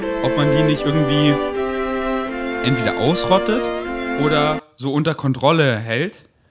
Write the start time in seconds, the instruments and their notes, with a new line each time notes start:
0.00 cello A3, viola E4, violin A4 C5
0.74 cello B3, viola D4, violin G4 D5
1.52 viola C4, cello C4, violin E5
2.26 cello A3, violin F4 F5
3.07 viola A#3, cello A#3, violin D5
3.48 violin D#5
3.83 cello A3, viola C4, violin F5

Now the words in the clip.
ob man die nicht irgendwie entweder ausrottet oder so unter Kontrolle hält.